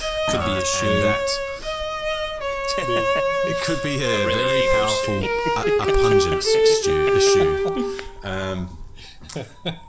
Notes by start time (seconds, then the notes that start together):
0.00 D#5
0.40 C#5
1.62 D#5
2.40 C#5
4.00 C5
5.21 A#4
5.62 G#4
5.83 G4
6.44 A4
6.82 G4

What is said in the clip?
Could be a Uh, shoe. And that Be- it could be a, really very powerful, a, a pungent stew, a shoe. Um,